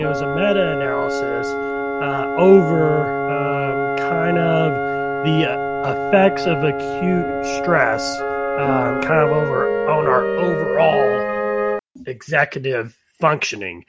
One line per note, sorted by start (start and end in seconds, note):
0.00 2.72 C#4
0.00 8.18 C#4
0.00 8.17 G#4
0.00 10.00 F5
2.72 7.25 C#3
7.25 8.61 C#4
8.17 9.06 G#4
8.17 10.90 C#5
8.64 9.10 C4
9.06 9.54 A#3
9.06 10.88 A#4
9.54 9.99 G#3
10.00 10.89 G3
10.00 11.79 D#5
10.89 11.79 G#3
10.89 11.79 G#4
10.89 11.79 C5